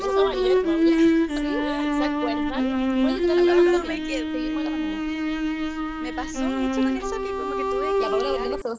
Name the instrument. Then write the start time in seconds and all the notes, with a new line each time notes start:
viola
0.00 G4
0.33 F#4
0.64 E4
1.28 D4
2.53 C4
3.17 F4
3.83 D#4
6.34 C4
7.01 G4